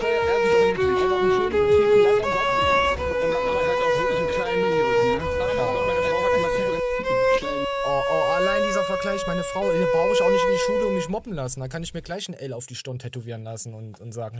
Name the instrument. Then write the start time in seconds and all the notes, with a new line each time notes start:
violin
0.00 A#4
0.76 F#4
1.52 G#4
2.22 C#5
2.97 B4
4.45 A#4
5.20 B4
7.03 C5
7.41 C#5
9.61 B4